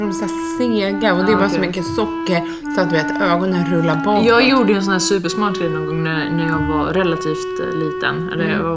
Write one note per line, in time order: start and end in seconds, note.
0.00 0.85 E4
0.85 1.72 D4
1.73 2.60 E4
2.60 3.46 D4
3.46 4.33 C#4
4.33 4.76 D4
4.76 5.19 E4
5.21 6.08 F#4
6.09 6.91 D4
6.91 8.65 F#4